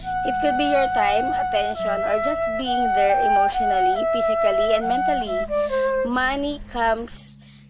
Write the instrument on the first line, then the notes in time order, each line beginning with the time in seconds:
flute
0.00 F#5
1.74 E5
2.64 F#5
3.07 G5
3.52 F#5
3.95 E5
4.80 F#5
5.26 E5
5.48 D5
5.68 C5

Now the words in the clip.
It could be your time, attention, or just being there emotionally, physically, and mentally. Money comes